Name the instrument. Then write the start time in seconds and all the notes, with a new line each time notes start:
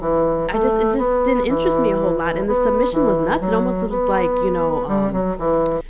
bassoon
0.00 E3
0.51 A3
0.97 B3
1.48 E3
2.47 B3
2.92 E3
3.40 F#3
3.89 B3
4.88 G3
5.12 F#3
5.38 E3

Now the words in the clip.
I just it just didn't interest me a whole lot, and the submission was nuts. It almost was like you know. Um,